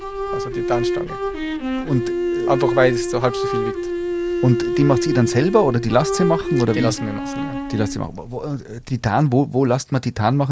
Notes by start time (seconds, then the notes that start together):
0.00 G4
0.51 F4
1.08 G4
1.34 D#4
1.59 C4
1.87 F4
3.20 G4
3.74 F4
5.89 G4
6.44 F4
6.67 D#4
6.95 C#4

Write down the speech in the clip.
Also Titanstange. Und äh, einfach weil es so halb so viel wiegt. Und die macht ihr dann selber oder die lasst ihr machen? Oder die wie? lassen wir machen, ja. Die lasst ihr machen. Wo, äh, Titan, wo, wo lasst man Titan machen?